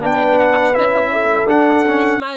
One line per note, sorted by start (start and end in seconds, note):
0.00 0.77 B3
0.00 0.73 D4
0.00 1.10 B4
0.00 0.38 G5
0.38 0.74 F#5
0.73 1.46 C#4
0.73 1.47 E4
0.73 1.47 E5
1.12 2.20 A4
1.46 2.19 D4
1.46 1.85 D4
1.46 2.20 F#5
1.86 2.20 C#4